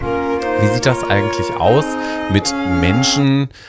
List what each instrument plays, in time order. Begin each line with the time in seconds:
0.00 double bass A#3, clarinet C#4, saxophone F4, violin A#4
0.39 clarinet D#4, violin C5
0.79 clarinet F4, saxophone A#4, violin C#5
1.58 double bass C4, clarinet D#4, saxophone G#4, violin D#5
2.43 clarinet C#4, double bass C#4, violin F5
2.84 clarinet C4